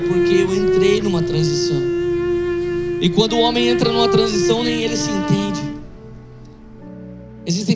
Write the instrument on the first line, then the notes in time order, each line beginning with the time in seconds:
viola
0.00 F4
0.47 F#4
1.01 F4
3.28 D#4
3.56 F4
3.82 G4
4.31 F4
4.57 D#4
4.82 D4